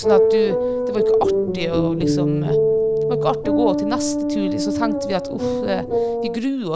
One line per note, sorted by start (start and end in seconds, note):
0.02 0.49 A3
0.49 0.96 B3
0.96 1.21 A3
1.23 1.46 G3
1.46 1.71 F#3
1.74 1.98 E3
1.99 2.45 D3
2.45 3.43 A3
3.43 4.90 D4
4.90 5.38 C#4
5.38 5.87 B3
5.90 6.37 A#3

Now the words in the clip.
sånn at du Det var jo ikke artig å liksom eh, var ikke artig å gå Og til neste tur. Så tenkte vi at uff, eh, vi gruer